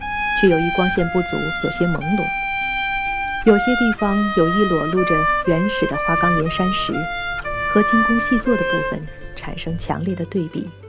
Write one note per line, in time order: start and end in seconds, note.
0.00 0.50 G#5
0.50 0.98 G5
0.98 1.97 F5
2.00 3.45 G5
3.45 3.95 F5
3.98 4.96 D#5
4.96 5.44 D5
5.44 5.93 C5
5.93 6.42 D5
6.45 6.92 D#5
6.92 7.42 F5
7.44 8.43 D5
8.45 8.94 C5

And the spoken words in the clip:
却由于光线不足，有些朦胧。有些地方有意裸露着原始的花岗岩山石。和精工细作的部分产生强烈的对比，